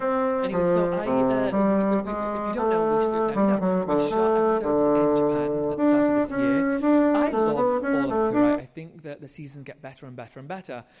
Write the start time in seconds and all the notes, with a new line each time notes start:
0.00 C4
0.51 F3
1.04 C3
1.51 G3
2.05 G#3
2.56 A3
3.34 G3
3.60 F#3
3.86 D3
4.09 A3
4.62 D3
5.76 D4
6.29 C#4
6.80 D4
7.31 A3
7.55 B3
7.81 C#4
8.09 A3
8.32 D4